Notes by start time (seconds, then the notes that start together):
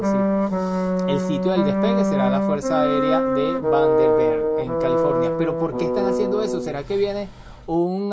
0.00 G3
0.49 F#3
1.54 G3
2.61 C4
3.61 D#3
4.65 E3
5.69 B2